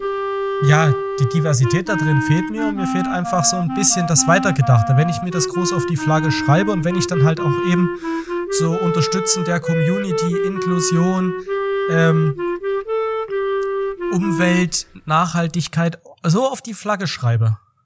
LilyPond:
\new Staff \with { instrumentName = "clarinet" } { \time 4/4 \tempo 4 = 131 g'2.~ g'8 f'8 | dis'4. d'8 c'4 ais4 | c'8 ais8 c'4 ais4. fis'8 | f'4 dis'2 f'8 g'8 |
f'4. e'8 f'8 g'8 a'4~ | a'4 b'4 a'8 g'8 fis'4~ | fis'4 g'2 f'8 g'8 | a'4 g'4. f'8 e'4 | }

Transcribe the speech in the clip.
ja, die Diversität da drin fehlt mir und mir fehlt einfach so ein bisschen das Weitergedachte. Wenn ich mir das groß auf die Flagge schreibe und wenn ich dann halt auch eben so Unterstützen der Community, Inklusion, ähm, Umwelt, Nachhaltigkeit so auf die Flagge schreibe,